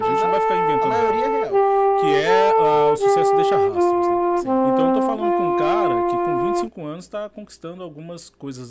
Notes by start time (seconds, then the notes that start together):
0.00 A4
1.48 G4
2.24 A4
2.97 G4
3.70 F4
4.42 C4
5.16 F4